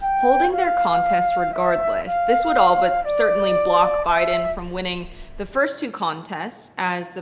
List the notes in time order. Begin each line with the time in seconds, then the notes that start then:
0.00 G5
0.51 F5
1.52 E5
2.05 F5
3.04 D5
4.07 E5